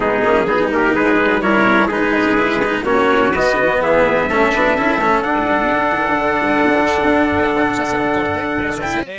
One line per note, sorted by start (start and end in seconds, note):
0.00 0.23 G#3
0.00 0.22 B3
0.00 0.47 D#4
0.00 0.69 G#4
0.24 0.47 A#3
0.24 0.47 C#4
0.47 0.70 B3
0.47 1.41 D#4
0.47 0.71 G#4
0.70 0.94 A#3
0.70 0.94 G4
0.70 0.95 A#4
0.94 1.42 G#3
0.94 1.42 G#4
0.94 1.41 B4
1.41 1.89 G3
1.41 1.89 E4
1.41 1.87 A#4
1.41 1.89 C#5
1.87 2.83 G#3
1.87 2.38 D#4
1.87 2.82 G#4
1.87 2.84 B4
2.38 2.62 E4
2.65 2.85 D#4
2.83 3.31 A#3
2.83 3.32 C#4
2.83 3.79 F#4
2.83 3.32 C#5
3.33 3.80 B3
3.33 4.30 B3
3.33 3.82 D#5
3.80 4.27 E3
3.80 4.28 G#4
3.80 5.22 E5
4.28 4.52 A3
4.28 4.54 C#4
4.28 9.03 A4
4.54 4.77 B3
4.54 4.77 D4
4.77 4.97 C#4
4.77 5.01 E4
4.97 5.21 A3
4.97 5.24 C#4
5.22 8.81 D4
5.22 6.18 D4
5.22 8.79 F#5
6.18 9.03 D3
8.80 9.03 E4
8.80 9.03 G5